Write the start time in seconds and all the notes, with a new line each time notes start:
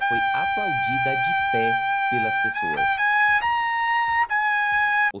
0.00 G5
2.54 G#5
2.76 G5
2.98 G#5
3.41 A#5
4.29 G#5